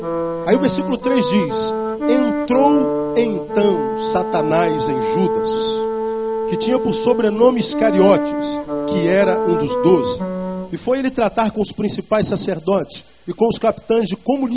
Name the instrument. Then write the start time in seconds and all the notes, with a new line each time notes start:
bassoon
0.00 E3
0.48 F#3
1.01 B3
1.47 A3
1.99 D4
2.48 D3
3.46 A3
7.68 D4
8.65 D3
9.18 A3
9.66 B3
10.18 F#3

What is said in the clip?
Aí o versículo 3 diz: Entrou então Satanás em Judas que tinha por sobrenome Iscariotes, que era um dos doze. E foi ele tratar com os principais sacerdotes e com os capitães de como lhe